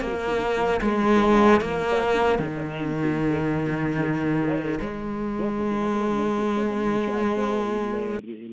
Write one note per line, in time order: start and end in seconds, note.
0.00 0.80 A#3
0.81 1.60 G#3
1.60 2.38 A#3
2.38 4.78 D#3
4.80 8.19 G#3